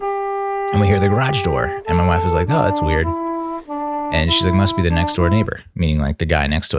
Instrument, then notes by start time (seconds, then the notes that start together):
saxophone
0.00 G4
1.84 A4
2.45 D4
3.00 E4
3.65 D4
4.24 E4
4.87 D4
5.15 E4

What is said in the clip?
And we hear the garage door. And my wife is like, oh, that's weird. And she's like, must be the next door neighbor, meaning like the guy next to